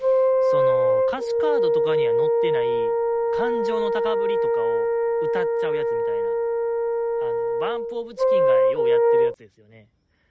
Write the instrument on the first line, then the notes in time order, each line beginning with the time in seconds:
horn
0.00 C5
1.18 A#4
8.17 C5
8.75 A#4